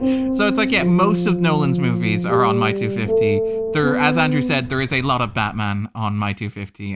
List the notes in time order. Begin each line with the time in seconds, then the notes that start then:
0.00 C4
0.79 F3
2.27 G3
3.06 A3
3.82 B3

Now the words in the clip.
So it's like, yeah, most of Nolan's movies are on my 250. There, as Andrew said, there is a lot of Batman on my 250.